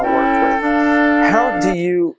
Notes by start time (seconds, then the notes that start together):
0.00 C#4 E4 A4 G5
0.58 D4 F5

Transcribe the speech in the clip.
to work with. How do you